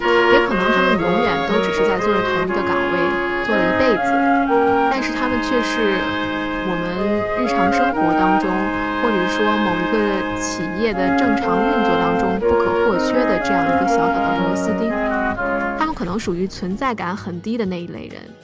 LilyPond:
<<
  \new Staff \with { instrumentName = "flute" } { \time 4/4 \tempo 4 = 121 cis''4 dis''4 f''4 dis''4~ | dis''4 cis''2 dis''4 | f''4 g''4 gis''2~ | gis''2 dis''4 f''4 |
g''4 gis''2.~ | gis''2 f''2~ | f''4 cis''4 dis''4 f''4~ | f''4 dis''2 cis''4 | }
  \new Staff \with { instrumentName = "oboe" } { \time 4/4 ais'4 c''4 cis''2 | c''4 gis'2.~ | gis'4 ais'4 c''2~ | c''2. cis''8 c''8 |
ais'4 c''2.~ | c''2 gis'4 c''4~ | c''4 ais'4. gis'4. | ais'2 gis'8 fis'8 f'4 | }
  \new Staff \with { instrumentName = "clarinet" } { \time 4/4 f'4 fis'4 gis'4 ais'4 | gis'8 fis'8 f'2 dis'4 | cis'2 dis'2~ | dis'2 gis'2 |
dis'1~ | dis'2 cis'4 c'4~ | c'4 f'4 dis'4 cis'4~ | cis'2 c'4 gis4 | }
  \new Staff \with { instrumentName = "bassoon" } { \time 4/4 ais4 gis8 fis8 f8 cis8 fis8 dis8 | gis4 cis2 c'4 | cis'4 ais4 gis2~ | gis2. cis'4 |
dis'4 gis2.~ | gis2 cis'4 a4~ | a4 ais4 c'4 cis'8 c'8 | ais8 gis8 fis4 gis4 cis4 | }
>>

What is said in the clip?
也可能他们永远都只是在做着同一个岗位做了一辈子，但是他们却是我们日常生活当中，或者说某一个企业的正常运作当中不可或缺的这样一个小小的螺丝钉，他们可能属于存在感很低的那一类人。